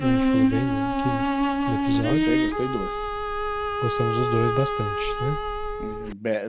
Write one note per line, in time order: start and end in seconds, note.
0.00 0.51 C4
0.51 2.03 C#4
2.03 2.51 D#4
2.51 6.07 G#4